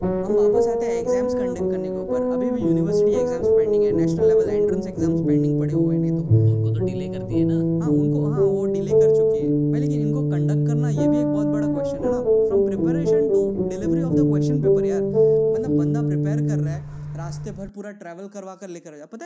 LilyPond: \new Staff \with { instrumentName = "tuba" } { \time 4/4 \tempo 4 = 115 fis8 gis8 ais4 b4 fis4 | b4 e8 gis8 b8 a8 gis8 e8 | a8 gis8 fis8 e8 d4 e4 | a,4 fis4 e4 d4 |
g4 a4 d2~ | d4 d'4. cis'8 b8 a8 | g8 e8 a8 g8 fis8 e8 d4 | g4 a4 d2 | }